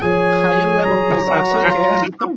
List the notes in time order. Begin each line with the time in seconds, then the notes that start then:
0.00 F3 G#4 C#5 G#5
0.82 F#3 A#5
1.24 F#4
1.67 F4